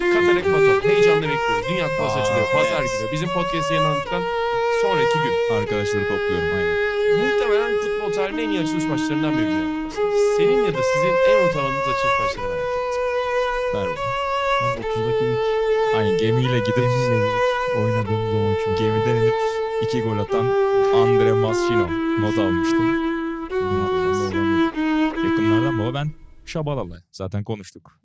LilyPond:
\new Staff \with { instrumentName = "violin" } { \time 4/4 \tempo 4 = 74 f'8 g'8 gis'8 ais'8 c''2 | cis''4 ais'2 gis'4~ | gis'2~ gis'16 dis'4.~ dis'16~ | dis'16 gis'4 c''4 cis''4 b'8.~ |
b'4~ b'16 cis''4 a'4.~ a'16~ | a'16 b'2 a'4.~ a'16~ | a'4 g'4. f'8 e'4~ | e'4 fis'4 e'8 dis'8 e'4 | }